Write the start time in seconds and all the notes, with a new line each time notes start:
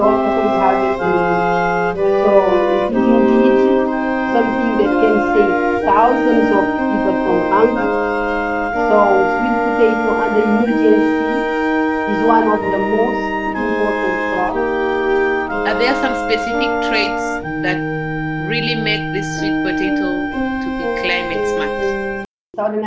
0.00 C4 G4 C5 E5
0.97 F3 G#4 F5
1.93 G3 G4 B4 D5
2.43 F4
2.90 C4 D#4 G4 C5
3.87 C5 G5
4.80 D4 F4 F5
5.33 A#4
5.79 D#4 G5
6.28 D4
6.77 C4 C5
7.25 A#3
7.74 G#3 F5
8.71 A#3 D4 A#4
10.64 D#4 G5
12.60 G3 A#5
13.53 G#3 C5 G#5
14.51 A#3 G4 G5
15.48 G#3 C5 F5
16.46 A#3 D4 A#4
17.42 D#3 D#4 G5
19.36 D#4
19.82 D4
20.31 C4 C5
20.81 A#3
21.31 G#3
21.77 G3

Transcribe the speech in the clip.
also will harvest some roots. So it is indeed something that can save thousands of people from hunger. So sweet potato under emergency is one of the most important crops. Are there some specific traits that really make this sweet potato to be climate smart? Southern